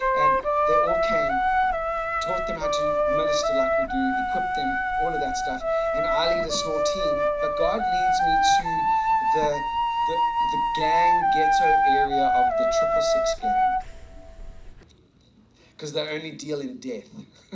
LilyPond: \new Staff \with { instrumentName = "flute" } { \time 4/4 \tempo 4 = 139 c''4 d''4 e''4 fis''4 | e''2 d''2 | e''4 fis''2.~ | fis''4 e''2 d''4~ |
d''2 fis''4 g''4 | a''2 ais''2~ | ais''4 a''4 g''2 | fis''4 e''2 fis''4 | }